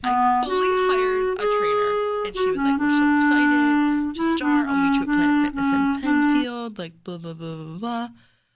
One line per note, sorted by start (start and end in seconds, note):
0.03 0.46 B3
0.46 1.37 F#4
1.37 2.30 G#4
2.34 2.54 F#4
2.54 2.77 C#4
2.77 4.15 D4
4.15 4.38 E4
4.40 4.63 D4
4.63 5.04 C#4
5.04 5.50 D4
5.52 5.99 C#4
6.03 6.44 D4